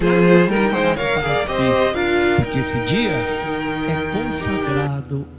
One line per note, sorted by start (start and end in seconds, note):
0.00 0.46 F3
0.00 0.49 F4
0.00 0.49 G#4
0.00 0.50 C5
0.46 0.70 G3
0.46 0.98 D#4
0.46 0.73 A#4
0.46 0.96 G5
0.70 0.95 G#3
0.70 0.95 C5
0.95 1.47 A#3
0.95 1.21 A#4
0.95 1.19 C#5
0.95 1.45 F5
1.21 1.45 G#4
1.21 1.49 D5
1.46 1.94 C4
1.46 1.93 G4
1.46 1.94 C5
1.46 1.95 D#5
1.93 2.42 D4
1.93 2.42 F4
1.93 4.87 A#4
1.93 2.43 F5
2.42 4.37 D#4
2.42 3.41 D#4
2.42 4.87 G5
3.42 4.39 D#3
4.39 4.63 D#4
4.39 4.87 G4
4.63 4.87 D4